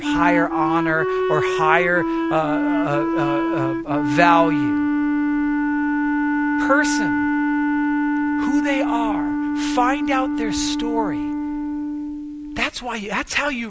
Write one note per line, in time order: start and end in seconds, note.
0.00 0.46 D4
0.46 0.94 E4
0.94 1.89 F#4
1.90 2.38 E4
2.41 2.88 D4
2.88 3.84 E4
3.84 12.65 D4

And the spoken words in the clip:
higher honor or higher uh, uh, uh, uh, uh value. Person, who they are, find out their story. That's why. You, that's how you